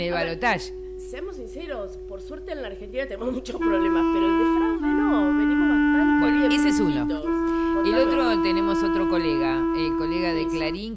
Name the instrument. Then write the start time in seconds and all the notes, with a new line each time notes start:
clarinet
0.00 F#4
3.58 E4
4.78 D4
7.22 E4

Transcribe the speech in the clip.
el balotaje. Seamos sinceros, por suerte en la Argentina tenemos muchos problemas, pero el de fraude no, venimos bastante Bueno, bien. ese es uno. El otro tenemos otro colega, el colega de. Clarín